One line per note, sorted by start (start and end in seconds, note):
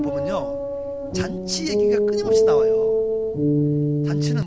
0.00 1.11 C#4
1.12 1.67 F#3
1.67 2.23 G#3
2.24 3.34 A3
3.34 4.42 D3